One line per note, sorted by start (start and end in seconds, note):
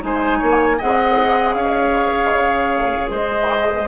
0.00 0.41 G#3
0.00 0.77 D#4
0.00 0.38 C5
0.00 0.80 G#5
0.38 0.80 A#3
0.38 0.76 C#5
0.77 1.54 C4
0.77 3.87 G#4
0.77 1.54 D#5
0.77 1.54 F#5
1.54 2.31 C#4
1.54 3.11 C#5
1.54 3.07 F5
2.32 3.09 C#3
3.09 3.86 G#3
3.09 3.87 C5
3.09 3.87 D#5